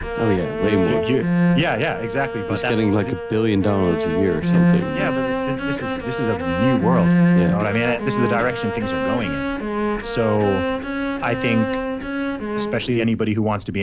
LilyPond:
\new Staff \with { instrumentName = "cello" } { \time 4/4 \tempo 4 = 150 ais4 a2 f4 | ais1~ | ais4 a2 f4 | c'2 cis'8 c'8 ais4 |
c'4 f2 ais4 | gis4 ais4 c'4 cis'4 | gis4 ais4 c'4 cis'4 | c'2 cis'4 gis4 | }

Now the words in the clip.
Oh yeah, way more. You- you- yeah, yeah, exactly. But He's that- getting like a billion downloads a year or something. Yeah, but this, this is this is a new world. Yeah. You know what I mean? This is the direction things are going in. So I think especially anybody who wants to be